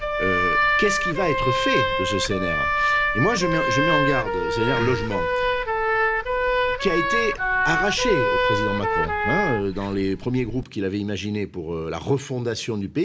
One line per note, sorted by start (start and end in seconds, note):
0.00 1.13 D5
1.14 2.27 C5
2.29 3.40 D5
3.40 4.24 C5
4.24 5.09 A#4
5.10 5.66 B4
5.66 6.22 A4
6.25 6.78 B4
6.78 7.35 C#5
7.38 7.94 F#4
7.97 8.82 B4
8.82 9.07 A4
9.07 9.64 G#4